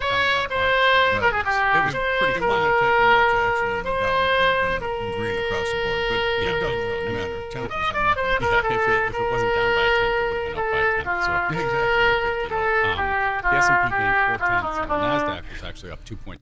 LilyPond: \new Staff \with { instrumentName = "oboe" } { \time 4/4 \tempo 4 = 125 cis''4 c''4. ais'16 gis'16 g'4 | c''4 ais'2. | c''2 ais'2~ | ais'1 |
dis''8 d''8 c''8 ais'8 a'4 ais'4~ | ais'2 a'4 f'4 | ais'2 a'4 g'4 | f'4 g'4 f'8 dis'8 d'4 | }